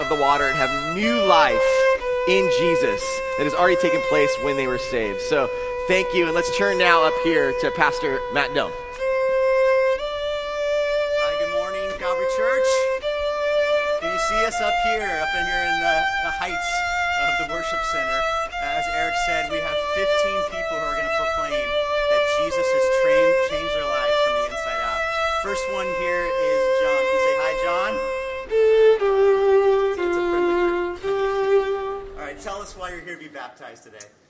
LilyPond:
\new Staff \with { instrumentName = "violin" } { \time 4/4 \tempo 4 = 60 e''4 d''8 c''8 b'4 c''4~ | c''4 b'2.~ | b'4 c''4 d''2 | c''4 d''4 e''8 f''8 g''4~ |
g''8 f''4 e''4 f''4 d''8~ | d''8 e''4 d''4 c''4 d''8~ | d''8 e''4 c''2~ c''8~ | c''8 a'8 g'4 f'4 g'4 | }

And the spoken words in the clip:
of the water and have new life in Jesus that has already taken place when they were saved. So thank you. And let's turn now up here to Pastor Matt Dome. Hi, good morning, Calvary Church. Can you see us up here, up in here in the, the heights of the worship center? As Eric said, we have 15 people who are going to proclaim that Jesus has trained, changed their lives from the inside out. First one here is John. Can you say hi, John? It's a, friendly group. All right, tell us why you're here to be baptized today.